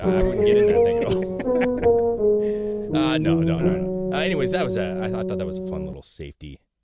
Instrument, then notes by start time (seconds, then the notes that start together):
tuba
0.04 F#3
0.36 G#3
0.72 A#3
1.08 F#3
1.44 B3
1.82 A#3
2.17 G#3
2.89 D#3
3.23 E3
3.62 F#3